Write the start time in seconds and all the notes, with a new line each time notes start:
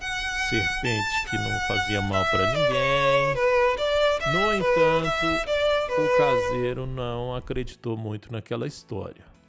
0.00 F#5
0.84 A5
1.26 F#5
2.13 E5
2.55 D5
2.72 C#5
3.35 B4
3.77 D5
4.20 E5
4.60 B4
5.04 E5
5.46 D5
5.88 B4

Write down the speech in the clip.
serpente que não fazia mal para ninguém. No entanto, o caseiro não acreditou muito naquela história.